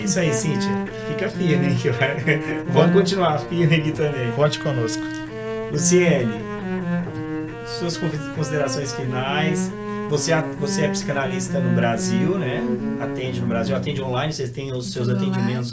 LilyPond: \new Staff \with { instrumentName = "cello" } { \time 4/4 \tempo 4 = 136 ais8 a8 g4 a4 f4 | ais4 dis4 f4 ais,4~ | ais,4 ais4 dis'2 | a4 f4 ais8 gis8 fis8 f8 |
dis4 ais4 dis'8 cis'8 c'4 | ais8 gis8 fis4 gis4 cis4 | g4 gis8 fis8 f4 fis4 | b,4 cis4 fis,2 | }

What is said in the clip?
isso aí, Cíntia. Fica firme, hein? Vamos continuar firme aqui também. Conte conosco. Luciene, suas con- considerações finais. Você, você é psicanalista no Brasil, né? Atende no Brasil, atende online, você tem os seus atendimentos